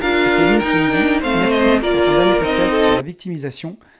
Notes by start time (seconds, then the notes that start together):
0.00 D4 F4 A#4 F5
0.59 D#4 G5
0.90 D4
1.20 A3 C4 C5 F5
1.50 D#5
1.81 A#3 F4 A#4 D5
2.41 C4 D#4 D#5
2.71 A4